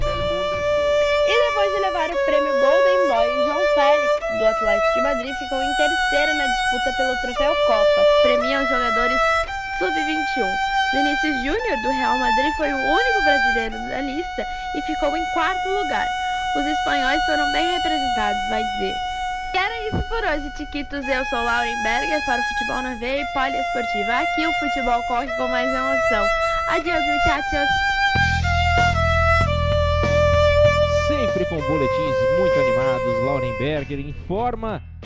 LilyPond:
\new Staff \with { instrumentName = "violin" } { \time 4/4 \tempo 4 = 57 d''2 cis''4 d''4 | e''4 fis''2 d''4 | e''4 g''2 a''4 | g''4 fis''2.~ |
fis''1 | gis''2 f''2 | e''4. f''8 g''4 f''8 e''8 | d''2 c''2 | }